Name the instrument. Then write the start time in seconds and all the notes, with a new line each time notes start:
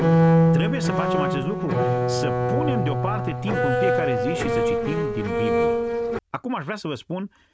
double bass
0.00 E3
0.87 F#3
1.72 B2
3.53 B3
4.42 A#3
4.84 G#3
5.26 A#3